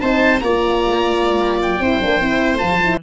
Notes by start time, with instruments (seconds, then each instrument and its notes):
0.00 tuba C4, horn D#4, viola C5, oboe A5
0.39 tuba A#3, horn F4, viola D5, oboe A#5
1.62 oboe G5
1.79 tuba C4, horn E4, viola C5
2.01 tuba A#3, horn D4
2.20 tuba C4, horn E4
2.58 tuba F3, horn F4, oboe A5
2.83 horn E4